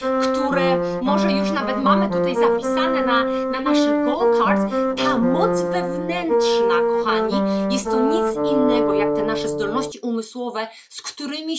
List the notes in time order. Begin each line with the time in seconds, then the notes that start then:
0.01 C4
0.50 F3
1.04 G3
1.58 G#3
1.82 G3
2.09 F3
2.34 A#3
2.61 C4
3.64 D4
4.18 A#3
4.44 G3
4.69 C4
4.96 C3
5.20 F3
6.28 A#3
7.05 A3
7.29 G3
7.84 A3
8.33 D3